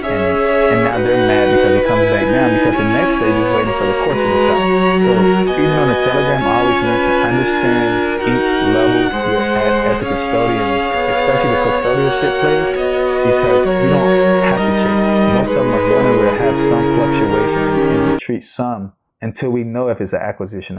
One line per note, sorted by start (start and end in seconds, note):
0.00 0.91 C#4
0.00 0.92 G#4
0.00 0.93 C#5
0.00 0.92 E5
0.92 1.84 D#4
0.92 1.83 F#4
0.92 2.73 B4
0.92 1.83 F#5
1.84 2.27 E4
1.84 3.64 E4
1.84 3.65 G#5
2.27 2.72 D#4
2.73 3.20 C#4
2.73 4.09 C#5
3.20 3.64 B3
3.64 4.09 A#3
3.64 6.37 F#4
3.64 5.46 A#5
4.12 4.57 G#3
4.12 4.54 B4
4.54 5.47 F#3
4.54 5.00 C#5
5.02 5.46 A#4
5.46 6.38 B3
5.46 6.37 D#5
5.46 8.18 G#5
6.38 7.29 C#4
6.38 8.18 F4
6.38 6.83 C#5
6.83 7.28 B4
7.28 8.20 D4
7.28 9.10 A#4
8.18 9.11 D#4
8.18 9.09 F#4
8.18 10.00 F#5
9.12 10.00 G#3
9.12 11.83 G#4
9.12 10.01 C5
10.00 10.91 C#4
10.00 13.19 C#5
10.00 11.82 F5
10.93 11.83 B3
11.82 12.73 A#3
11.82 14.56 F#4
11.82 12.73 F#5
12.75 13.64 B3
12.75 13.65 D#5
13.20 13.65 B4
13.64 14.55 F#3
13.64 15.46 A#4
13.64 14.56 C#5
14.56 15.44 G3
14.56 16.39 D#4
14.56 15.46 D#5
15.44 16.35 G#3
15.44 17.28 G#4
15.44 16.37 B4
16.38 17.29 C#3
16.38 17.30 E4
16.38 18.19 A#4
17.29 18.19 D#3
17.29 17.74 D#4
17.29 18.19 G4
17.74 18.19 C#4